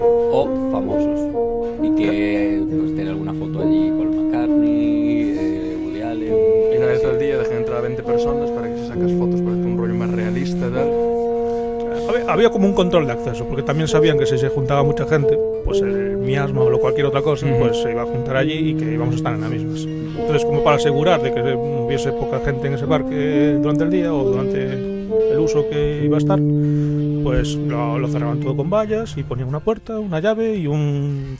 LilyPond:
\new Staff \with { instrumentName = "tuba" } { \time 4/4 \tempo 4 = 67 ais8 c'8 d'8 ais8 dis'4 dis4 | dis'4 d'4 dis'4 a4~ | a4 ais4 f2 | ais2.~ ais8 a8~ |
a8 ais8 a8 g4 a4 ais8~ | ais8 dis2 ais4.~ | ais4. c'8 d'4 g4 | a4 d2. | }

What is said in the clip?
o famosos. Y que pues tiene alguna foto allí Paul McCartney, eh, Woody Allen. Y una vez al día dejan entrar a 20 personas para que si sacas fotos parezca un rollo más realista y tal. Había, había como un control de acceso, porque también sabían que si se juntaba mucha gente, pues el miasma o lo cualquier otra cosa, pues se iba a juntar allí y que íbamos a estar en las mismas. Entonces, como para asegurar de que hubiese poca gente en ese parque durante el día o durante el uso que iba a estar, pues lo, lo cerraban todo con vallas y ponían una puerta, una llave y un